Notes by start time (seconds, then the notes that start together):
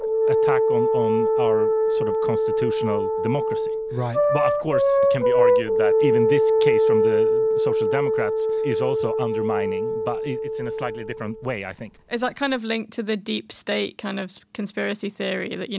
0.00 A4
4.13 D5
4.69 C#5
5.20 B4
5.66 A4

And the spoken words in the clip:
attack on on our sort of constitutional democracy. Right. But of course, it can be argued that even this case from the Social Democrats is also undermining, but it's in a slightly different way, I think. Is that kind of linked to the deep state kind of conspiracy theory that, you